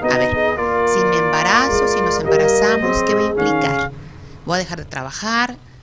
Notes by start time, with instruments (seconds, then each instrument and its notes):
0.00 tuba B3, trombone D#4, horn F#4, trumpet D#5
0.32 horn G#4
0.56 tuba A#3, trombone F4, horn A#4, trumpet D5
1.67 tuba G#3
2.24 tuba G3, trombone A#3, trumpet D#5
2.79 tuba F#3, trombone C4, horn G#4
3.09 tuba G#3
3.34 tuba D#3, trombone C#4, trumpet F5
3.62 tuba C#3